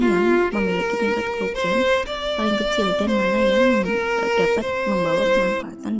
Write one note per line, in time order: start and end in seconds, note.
0.00 0.51 F4
0.51 1.54 A#4
1.54 2.05 C5
2.06 3.07 D5
3.07 3.83 C5
3.83 4.60 A#4
4.61 5.62 C5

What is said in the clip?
yang memiliki tingkat kerugian paling kecil dan mana yang mem e, dapat membawa kemanfaatan